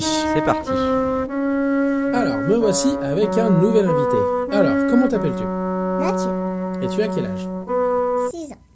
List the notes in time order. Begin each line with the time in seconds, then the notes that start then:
0.00 D#4
0.65 C4
1.27 C#4
2.59 C#3
3.20 F#3
3.85 B3
4.47 C#4
5.12 F#3
7.66 B3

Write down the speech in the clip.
C'est parti. Alors, me voici avec un nouvel invité. Alors, comment t'appelles-tu? Mathieu, Et tu as quel âge? 6 ans.